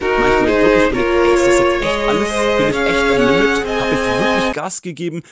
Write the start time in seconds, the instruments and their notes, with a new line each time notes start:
0.00 cello D#4, viola D#4, violin F#4 A#4
0.45 violin G#4 C5
0.90 cello A#3, viola F4, violin A#4 C#5
1.37 violin C#5
1.80 cello G#3, viola G#4, violin D#5
2.29 violin C5
2.71 cello C#4, violin C#5 F5
3.18 violin F#5
3.62 cello C4, violin D#5 G#5